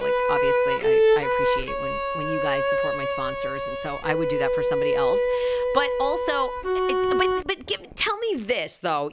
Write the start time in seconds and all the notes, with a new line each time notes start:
0.00 B4
0.82 A4
1.22 B4
1.66 C#5
4.03 B4
6.63 F#4